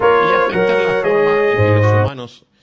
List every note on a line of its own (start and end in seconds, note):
0.00 0.50 A#3
0.00 0.52 F4
0.00 0.26 A#4
0.00 0.51 C#5
0.27 0.52 C5
0.51 1.03 F#3
0.51 1.02 A#4
0.51 1.56 C#5
0.51 1.03 F#5
1.02 1.56 G#3
1.02 1.81 G#4
1.02 2.08 D#5
1.56 2.08 G#2
1.56 2.08 C5
1.82 2.08 F#4